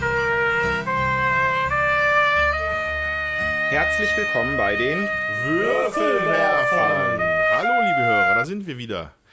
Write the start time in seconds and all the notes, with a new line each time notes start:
0.01 A#4
0.86 C5
1.69 D5
2.52 D#5
5.92 D5
7.18 D#5
7.62 F5